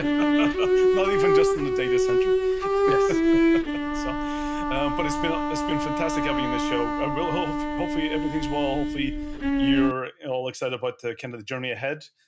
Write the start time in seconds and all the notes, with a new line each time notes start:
0.02 D4
0.54 F#4
1.04 G4
1.59 F#4
2.60 G4
3.11 E4
3.65 D4
9.41 C#4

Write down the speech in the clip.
not even just in the data center. yes. So, um, but it's been it's been fantastic having you in this show. I will hope, hopefully everything's well. Hopefully you're all excited about the kind of the journey ahead.